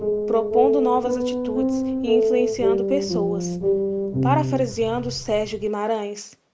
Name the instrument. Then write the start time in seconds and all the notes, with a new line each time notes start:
tuba
0.00 G#3
0.51 A3
1.03 B3
1.55 C4
2.05 A3
2.61 G3
3.09 F3
3.61 G3
4.14 C3